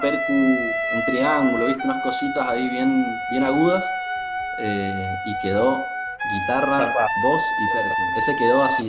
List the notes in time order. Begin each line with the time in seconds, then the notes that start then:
0.00 E5
1.78 F#5
6.18 G#5
7.06 A5